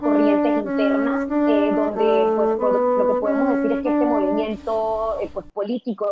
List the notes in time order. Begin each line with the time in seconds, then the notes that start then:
0.00 D4
0.64 C#4
1.28 D4
1.94 A3
2.57 B3
3.21 C#4
3.83 D4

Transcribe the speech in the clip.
corrientes internas, donde pues lo que podemos decir es que este movimiento pues político